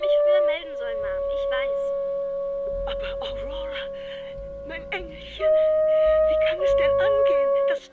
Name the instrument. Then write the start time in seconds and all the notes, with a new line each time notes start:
horn
0.00 D5
0.60 C#5
5.39 D#5
6.58 C#5